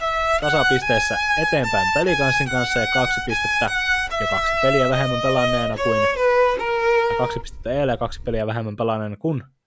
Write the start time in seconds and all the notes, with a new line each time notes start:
0.00 E5
0.41 F#5
0.81 G#5
1.63 A5
2.06 G#5
2.46 F#5
3.29 G#5
3.67 F#5
4.10 E5
4.91 D#5
5.76 C#5
6.16 B4
6.59 A#4